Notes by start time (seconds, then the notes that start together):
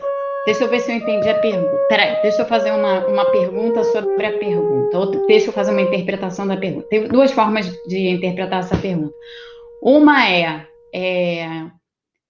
0.00 C#5
1.00 D#5
1.50 C#5
1.96 D#5
2.49 C#5
2.99 C5
3.51 A#4
4.01 G4
4.23 G#4
4.99 G4
5.52 C5
6.02 A#4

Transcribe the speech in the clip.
deixa eu ver se eu entendi a pergunta. Peraí, deixa eu fazer uma, uma pergunta sobre a pergunta. Ou deixa eu fazer uma interpretação da pergunta. Tem duas formas de interpretar essa pergunta. Uma é, é